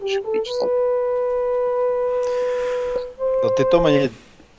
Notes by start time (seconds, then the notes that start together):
0.00 G4
0.24 A4
0.46 B4
3.17 C5